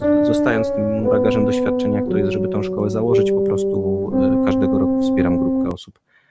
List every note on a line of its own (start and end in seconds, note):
0.00 0.51 D4
0.51 1.03 C#4
1.04 2.07 B3
2.08 3.06 F#3
3.06 4.10 G3
4.11 5.67 C4